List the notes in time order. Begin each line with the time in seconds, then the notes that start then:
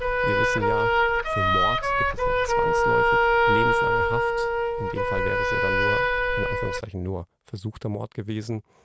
0.00 B4
0.60 A#4
1.24 D#5
1.81 C#5
2.17 B4
2.48 A#4
4.95 B4